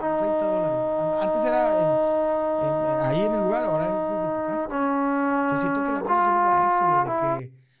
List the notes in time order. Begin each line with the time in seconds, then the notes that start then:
0.00 D#4
4.69 C#4
6.08 F4
7.06 E4